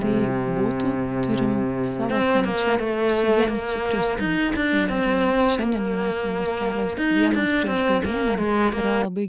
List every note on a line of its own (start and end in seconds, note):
0.00 2.09 C3
2.09 2.44 C4
2.44 2.79 A#3
2.79 3.48 A3
3.48 4.18 A#3
4.19 4.53 D#4
4.55 4.88 D4
4.88 5.58 C4
5.59 6.97 A#3
6.97 7.32 D#4
7.34 7.66 D4
7.66 8.01 C4
8.04 8.38 A#3
8.38 8.72 G#3
8.72 9.05 A#3